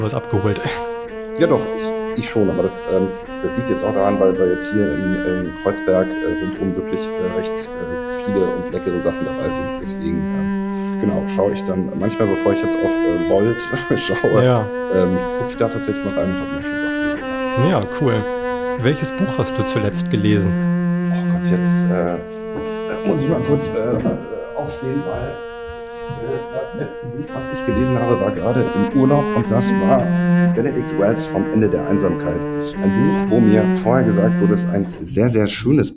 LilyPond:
\new Staff \with { instrumentName = "cello" } { \time 4/4 \tempo 4 = 55 ais4 a4 ais4 c'4 | d'4 dis'4 a4 b4 | c'4 g2 e'4~ | e'16 f'4 b4 cis'4 d'8 c'16~ |
c'16 b4 c'4 f4.~ f16~ | f16 a4.~ a16 ais2~ | ais4 c'4 ais8 gis8 g8 f8 | dis4 d4 g8 fis8 f4 | }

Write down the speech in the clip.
was abgeholt. Ja, doch, ich, ich schon, aber das, ähm, das liegt jetzt auch daran, weil, weil jetzt hier in, in Kreuzberg äh, rundherum wirklich äh, recht äh, viele und leckere Sachen dabei sind. Deswegen, ähm, genau, schaue ich dann manchmal, bevor ich jetzt auf äh, Volt schaue, ja. ähm, gucke ich da tatsächlich mal rein und habe mir auch schon Sachen geholt, ja. Ja, cool. Welches Buch hast du zuletzt gelesen? Oh Gott, jetzt, äh, jetzt äh, muss ich mal kurz äh, äh aufstehen, weil äh, das letzte Buch, was ich gelesen habe, war gerade im Urlaub und das war Benedict Wells vom Ende der Einsamkeit. Ein Buch, wo mir vorher gesagt wurde, es ist ein sehr, sehr schönes